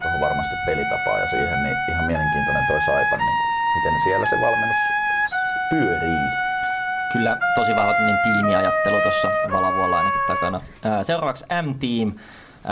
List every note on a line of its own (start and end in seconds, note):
0.00 2.11 F#5
2.13 3.18 G#5
3.18 4.22 A#5
4.22 5.28 G#5
5.31 7.40 F#5
7.40 8.42 F5
8.42 9.47 D#5
9.49 10.55 C#5